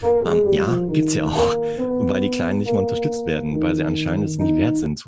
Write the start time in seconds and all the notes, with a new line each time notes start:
0.02 A#3
0.25 G#3
0.44 G3
0.66 F3
0.88 D#3
1.35 A#3
1.77 B3
2.65 A#3
3.52 D#3
4.39 D#4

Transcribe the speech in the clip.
Ähm, ja, gibt's ja auch, weil die Kleinen nicht mehr unterstützt werden, weil sie anscheinend es nicht wert sind, zu